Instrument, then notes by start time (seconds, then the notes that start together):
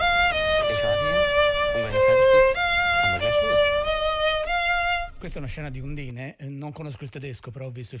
violin
0.00 F5
0.31 D#5
0.62 D5
1.91 C5
2.54 F5
3.20 D5
3.84 D#5
4.46 F5